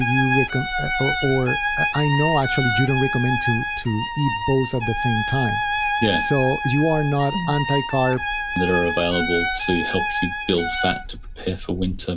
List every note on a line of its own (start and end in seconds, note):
0.00 0.48 G#5
0.49 1.45 F#5
1.45 1.93 G#5
1.94 2.42 A#5
2.42 2.88 F#5
2.88 3.84 G#5
3.85 4.80 A#5
4.80 7.18 G#5
7.18 7.90 A#5
7.90 8.14 A5
8.17 9.11 G#5
9.11 9.59 F#5
9.59 10.55 G#5
10.57 11.05 F#5